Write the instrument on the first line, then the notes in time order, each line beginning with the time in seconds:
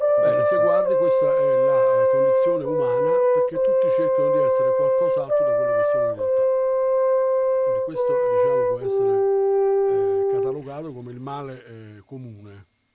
horn
0.00 D5
0.85 C5
2.64 B4
3.53 C5
5.28 D5
6.17 C5
7.94 B4
8.81 G4